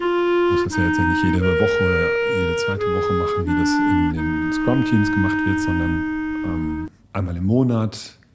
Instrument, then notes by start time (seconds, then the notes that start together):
clarinet
0.00 F4
0.69 D#4
1.39 A#4
2.77 G#4
3.44 D4
4.14 D#4